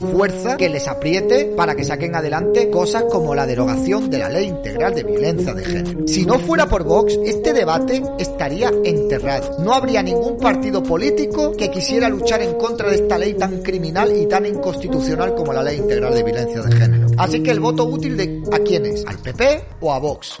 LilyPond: \new Staff \with { instrumentName = "tuba" } { \time 4/4 \tempo 4 = 101 fis4 cis'4 gis4 cis4 | gis4 ais4 c'4 cis'4 | ais8 gis8 fis8 f8 dis8 f8 fis8 gis8~ | gis8 ais8 c'8 cis'4 gis4 cis'8~ |
cis'8 c'8 ais8 c'4 gis4 cis'8 | c'8 ais4 gis4 fis4 gis8~ | gis8 cis'8 c'8 ais4 gis8 ais4 | ais,4 dis2 gis4 | }